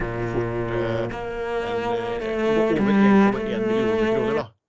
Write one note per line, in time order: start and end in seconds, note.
0.00 1.10 A#2
1.11 2.20 A#3
2.20 2.76 A3
2.78 3.33 G3
3.33 4.41 A3